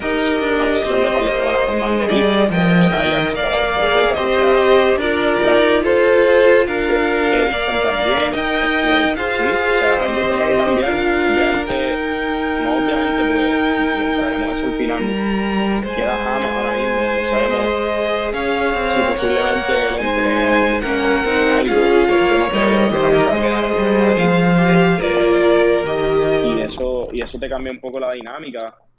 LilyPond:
<<
  \new Staff \with { instrumentName = "violin" } { \time 4/4 \tempo 4 = 72 dis''2. g''4 | f''4 dis''4 d''4 c''4 | f''2 g''4 f''4 | dis''4 f''4 g''2~ |
g''2 ais''4 gis''4~ | gis''4 dis''4 f''4 fis''4 | gis''4 fis''4 f''4 dis''4~ | dis''4 f''4 d''4 dis''4 | }
  \new Staff \with { instrumentName = "violin" } { \time 4/4 ais'4 c''4. d''8 dis''4 | d''4 c''4 ais'4 a'4 | ais'4 d''4 dis''4 c''4~ | c''4 ais'2.~ |
ais'2. c''4~ | c''2 cis''2 | c''4 ais'4 gis'8 cis''4 c''16 ais'16 | c''2 ais'2 | }
  \new Staff \with { instrumentName = "viola" } { \time 4/4 g'2 gis'4 ais'4~ | ais'8 gis'8 g'4 f'2~ | f'4 ais'2 gis'4 | g'4 f'4 dis'2~ |
dis'1~ | dis'4 gis'2 ais'4 | dis'4 cis'8 dis'8 f'4 ais'8 g'8 | gis'4. g'8 f'4 g'4 | }
  \new Staff \with { instrumentName = "cello" } { \time 4/4 dis'8 d'8 c'8 ais8 gis8 g8 f8 dis8 | ais4 c'4 d'8 dis'8 f'4 | d'4 ais4 dis'4 f'4 | c'4 d'4 dis'2~ |
dis'2 g4 gis4~ | gis2 cis'8 c'8 ais4 | gis4 ais8 c'8 cis'8 ais8 g8 dis8 | gis8 g8 f4 ais4 dis4 | }
>>